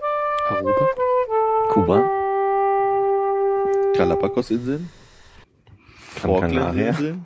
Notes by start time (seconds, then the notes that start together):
0.00 D5
0.63 C5
0.95 B4
1.25 A4
1.88 G4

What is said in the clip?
Aruba? Kuba. Galapagos-Inseln. Falkland-Inseln.